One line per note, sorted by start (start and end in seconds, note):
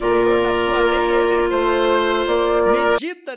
0.00 0.75 A#2
0.00 2.98 F4
0.00 1.50 A#4
0.00 1.48 D5
0.77 1.51 A#3
1.50 2.26 A3
1.50 2.62 C5
1.50 2.26 C5
2.26 2.98 A#3
2.26 2.98 D5
2.65 2.98 A#4